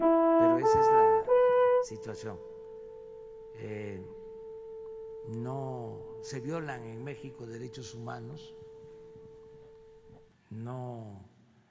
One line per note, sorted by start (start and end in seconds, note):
0.00 0.61 E4
0.61 1.24 A4
1.27 1.88 B4
1.88 10.32 A4